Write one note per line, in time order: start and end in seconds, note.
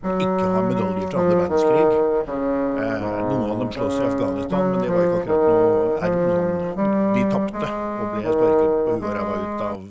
0.03 1.14 F#3
1.14 1.48 F3
1.48 2.23 D#3
2.26 2.99 C#3
2.99 3.74 G#2
3.74 4.49 C#3
4.49 4.87 F#3
4.87 5.24 F3
5.26 6.00 D#3
6.00 6.75 F3
6.75 7.50 G3
7.52 8.23 G#3
8.23 8.98 D#3
9.00 9.75 G#3